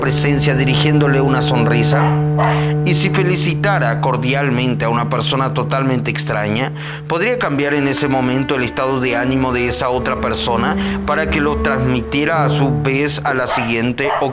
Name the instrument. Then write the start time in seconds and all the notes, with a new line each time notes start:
double bass
0.00 D3
7.59 D4
9.02 C#4
9.51 B3
9.99 A3
10.45 G3
11.40 A3
12.32 D3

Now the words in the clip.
presencia dirigiéndole una sonrisa? Y si felicitara cordialmente a una persona totalmente extraña, podría cambiar en ese momento el estado de ánimo de esa otra persona para que lo transmitiera a su vez a la siguiente o